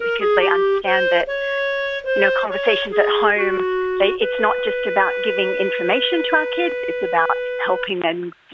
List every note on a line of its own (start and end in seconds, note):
0.00 0.20 A#4
0.20 0.40 G#4
0.40 0.81 G4
0.84 1.25 C5
1.26 2.04 C#5
2.04 2.46 C5
2.48 2.89 C#5
2.89 3.31 G#4
3.35 4.19 F#4
4.19 7.90 B4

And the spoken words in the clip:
because they understand that, you know, conversations at home, they, it's not just about giving information to our kids, it's about helping them